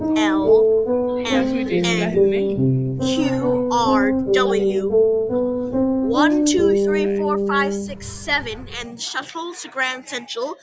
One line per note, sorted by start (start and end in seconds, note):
0.00 0.42 D#4
0.44 0.85 A3
0.85 1.28 B3
1.29 1.69 C4
1.69 2.12 F3
2.14 2.56 G3
2.56 2.98 C3
2.99 3.41 C4
3.41 3.84 B3
3.84 4.26 C4
4.26 4.89 G3
4.90 5.29 A3
5.29 5.72 B3
5.72 6.13 C4
6.13 6.56 D4
6.57 7.84 G3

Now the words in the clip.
L That's where M Jason got his N name. Q R W one, two, three, four, five, six, seven, and shuttle to Grand Central.